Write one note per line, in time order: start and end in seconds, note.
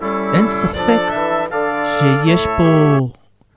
0.00 0.73 G3
0.00 0.75 C#4
0.00 0.75 E4
0.00 0.74 A4
0.73 1.11 F3
0.73 1.50 D4
0.73 1.50 A4
0.73 1.10 D5
1.10 1.50 E3
1.10 1.47 E5
1.50 2.24 D3
1.50 2.62 A4
1.50 2.25 D5
1.50 2.25 F5
2.24 2.99 A2
2.24 3.00 C#5
2.24 3.00 E5
2.62 3.00 G4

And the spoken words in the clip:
אין ספק שיש פה